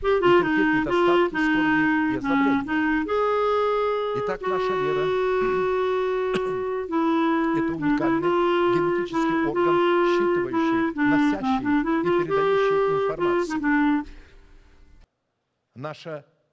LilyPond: \new Staff \with { instrumentName = "clarinet" } { \time 4/4 \tempo 4 = 137 g'8 f'8 dis'4 f'4 dis'4~ | dis'4 cis'4 dis'4 gis'4~ | gis'2 fis'2~ | fis'2.~ fis'8. e'16~ |
e'4.~ e'16 d'8 e'8 f'4~ f'16~ | f'8. e'4 f'2~ f'16 | e'4 d'4 c'8 d'8 e'8 f'8 | g'2 f'8. dis'16 d'4 | }